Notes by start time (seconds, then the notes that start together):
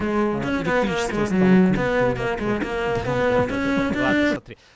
0.00 G#3
0.43 C#4
0.65 B3
0.87 A#3
1.11 G#3
1.30 F#3
1.76 B3
2.16 A#3
2.39 G#3
2.62 A#3
3.05 B3
3.49 C#4
3.93 D4